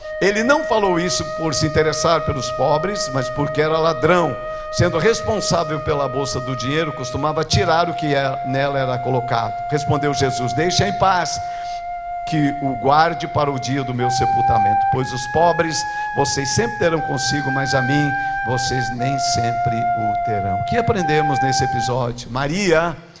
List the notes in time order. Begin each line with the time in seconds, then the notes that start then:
0.00 D#5
7.46 F5
13.97 G5
14.98 G#5
16.96 G5
18.97 F5
20.96 G5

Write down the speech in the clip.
Ele não falou isso por se interessar pelos pobres, mas porque era ladrão sendo responsável pela bolsa do dinheiro, costumava tirar o que é, nela era colocado. Respondeu Jesus: Deixa em paz, que o guarde para o dia do meu sepultamento, pois os pobres vocês sempre terão consigo, mas a mim vocês nem sempre o terão. O que aprendemos nesse episódio? Maria